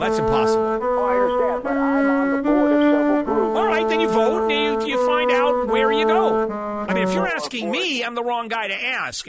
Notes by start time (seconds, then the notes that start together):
0.00 A3
0.79 B3
1.63 C#4
2.43 D4
3.26 A3
4.89 B3
5.66 A3
6.48 G#3
6.87 F#3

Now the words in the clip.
That's impossible. Oh, I understand, but I'm on the board of several groups. All right, then you vote and you you find out where you go. I mean, if you're asking me, I'm the wrong guy to ask.